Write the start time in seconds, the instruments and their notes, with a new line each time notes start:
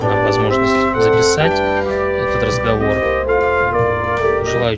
0.00 tuba B3, trombone D4, horn G4, trumpet D5
0.47 trombone C4, tuba C4, trumpet E5
0.93 tuba A3, horn A4, trumpet F#5
1.37 tuba G3, trombone D4, horn B4, trumpet G5
1.85 trombone G4, trumpet D5
2.78 tuba C4, horn C5, trumpet D#5
3.01 tuba A#3
3.24 tuba A3, trombone F4, trumpet F5
3.71 tuba A#3, horn A#4, trumpet D5
4.18 tuba A3, trombone G4
4.42 tuba G3, trumpet D#5